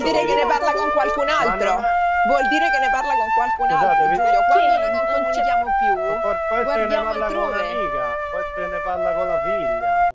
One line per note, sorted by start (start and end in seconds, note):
0.00 0.58 A#4
0.58 1.17 D5
1.17 1.77 E5
1.80 2.38 F5
2.38 2.98 G5
2.98 3.58 A5
3.58 4.17 G5
4.17 4.76 F5
4.76 5.34 E5
5.34 5.64 F5
5.65 5.95 G5
5.95 7.13 E5
7.13 8.92 D5
8.93 9.80 E5
9.80 10.10 F5